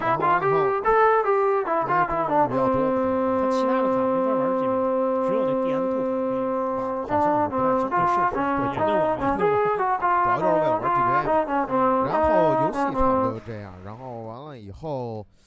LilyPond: \new Staff \with { instrumentName = "trombone" } { \time 4/4 \tempo 4 = 144 e'8 f'8 g'4 a'4 g'4 | e'8 f'8 e'8 d'8 c'2~ | c'1~ | c'1~ |
c'4 d'4 c'4 f'4 | cis'4 dis'4 cis'8 gis'4 fis'8 | f'4 dis'4 f'4 dis'8 cis'8 | c'4 dis'4. cis'8 c'4 | }